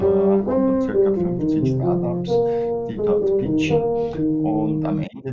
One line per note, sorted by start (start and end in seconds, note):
0.00 0.44 G3
0.47 0.93 C4
0.93 1.16 G3
1.16 1.38 F3
1.38 1.61 D#3
1.61 1.82 C3
1.82 2.27 F3
2.27 2.96 A#3
2.97 3.20 G#3
3.21 3.44 G3
3.44 3.67 D#3
3.69 4.14 A#3
4.14 5.04 D#3